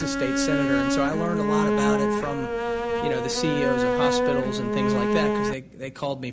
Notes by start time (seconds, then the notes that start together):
0.00 C#4
1.12 G#3
2.23 A#3
3.34 B3
4.43 G#3